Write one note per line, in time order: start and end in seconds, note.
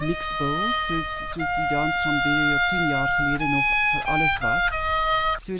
0.00 1.35 D#5
1.38 3.39 F5
3.39 4.05 G#5
4.05 4.39 G5
4.40 4.70 F5
4.70 5.38 D#5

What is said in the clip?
mixed bills soos soos die dans van op 10 jaar gelede nog vir alles was. So